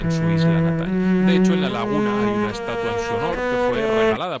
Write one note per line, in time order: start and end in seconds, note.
0.02 0.84 E3
0.84 1.68 F#3
1.68 2.50 G#3
2.50 3.33 A#3
3.34 3.73 B3
3.73 4.15 A3